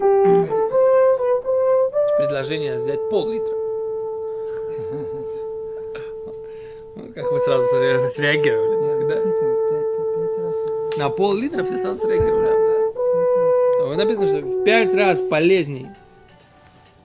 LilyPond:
\new Staff \with { instrumentName = "horn" } { \time 4/4 \tempo 4 = 125 g'4 a'8 c''4 b'8 c''4 | d''4 a'2.~ | a'1~ | a'2. b'4~ |
b'4 a'2.~ | a'1 | fis'4 a'2 b'4~ | b'4 a'8 g'8 fis'2 | }